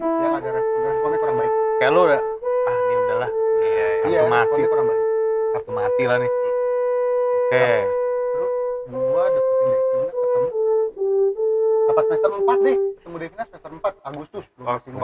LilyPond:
\new Staff \with { instrumentName = "horn" } { \time 4/4 \tempo 4 = 148 e'4 a'2.~ | a'2 b'2 | a'1~ | a'2 b'2~ |
b'1~ | b'2 c''2~ | c''4 b'4 a'4 g'4 | a'2~ a'8 g'4. | }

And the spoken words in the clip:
Dia nggak ada respon, responnya kurang baik Kayak lu udah ah ini udahlah. Udah Iya, iya. Kartu Iya, mati. responnya kurang baik Kartu mati lah nih. Mm. Oke. Terus gua deketin Devina ketemu apa semester 4 deh ketemu Devina semester 4 Agustus gua Wak- masih ingat.